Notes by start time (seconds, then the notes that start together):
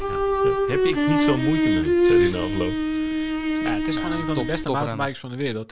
0.00 G4
0.70 F#4
0.94 D4
1.37 D#4
1.85 F4
2.34 D#4